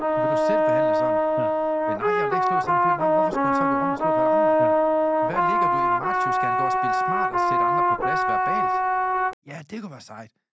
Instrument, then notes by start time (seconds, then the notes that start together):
trombone
0.00 D#4
2.01 G#4
2.31 F#4
2.66 F4
2.99 D#4
3.33 C#4
3.99 D#4
5.35 F4
6.02 F#4
7.32 F4
8.01 F#4